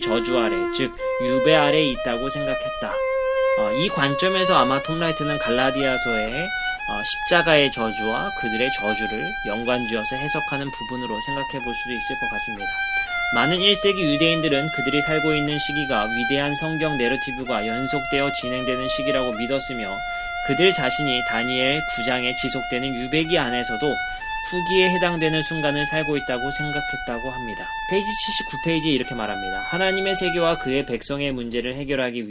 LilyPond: \new Staff \with { instrumentName = "violin" } { \time 4/4 \tempo 4 = 62 f'4 c''4 dis''4 c''4 | cis''4 dis''4 f''8 fis''8 gis''4 | g''2 gis''4 ais''4 | gis''4 g''8 f''8 dis''4 f''4 |
g''4 gis''4 f''4 dis''4 | f''1 | fis''4 a''4 gis''4 fis''4 | a''2 fis''2 | }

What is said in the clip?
저주 아래, 즉 유배 아래 있다고 생각했다. 어, 이 관점에서 아마 톰 라이트는 갈라디아서의 어, 십자가의 저주와 그들의 저주를 연관지어서 해석하는 부분으로 생각해 볼 수도 있을 것 같습니다. 많은 1세기 유대인들은 그들이 살고 있는 시기가 위대한 성경 내러티브가 연속되어 진행되는 시기라고 믿었으며 그들 자신이 다니엘 9장에 지속되는 유배기 안에서도 후기에 해당되는 순간을 살고 있다고 생각했다고 합니다. 페이지 79페이지에 이렇게 말합니다. 하나님의 세계와 그의 백성의 문제를 해결하기